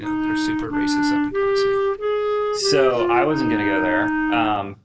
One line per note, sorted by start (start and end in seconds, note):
0.00 0.65 D#4
0.68 1.31 D4
1.31 1.96 G4
1.98 2.60 G#4
2.60 2.93 G4
2.95 3.26 F4
3.26 4.56 D#4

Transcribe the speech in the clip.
know they're super racist up in Tennessee. So I wasn't going to go there. Um,